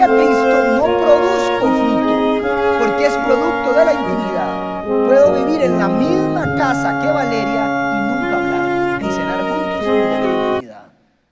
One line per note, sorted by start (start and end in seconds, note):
0.00 0.82 A3
0.00 0.82 C4
0.00 0.80 C5
0.00 0.81 F5
0.81 1.60 A#3
0.81 1.59 F4
0.81 2.01 A#4
0.81 1.61 C#5
1.59 2.40 C4
1.59 2.39 D#4
1.59 2.41 D#5
2.01 3.21 G#4
2.41 3.21 C#4
2.41 4.83 C#4
2.41 4.01 F5
3.22 4.04 A#3
3.22 4.81 A#4
4.02 4.83 F#3
4.02 6.40 D#5
4.81 5.23 G#3
4.81 5.21 C4
4.81 8.20 G#4
5.21 5.61 F#3
5.21 5.61 A#3
5.61 6.01 F3
5.61 6.41 C4
6.02 6.42 D#3
6.40 9.02 C#3
6.40 9.81 C#4
6.40 9.00 F5
8.20 9.00 F4
9.01 9.79 F#3
9.01 9.81 A#4
9.01 10.61 D#5
9.79 10.59 G#3
9.79 10.61 C4
9.79 10.24 G#4
10.24 10.61 F#4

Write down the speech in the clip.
a Cristo no produzco fruto, porque es producto de la intimidad. Puedo vivir en la misma casa que Valeria y nunca hablar, ni cenar juntos, ni tener intimidad.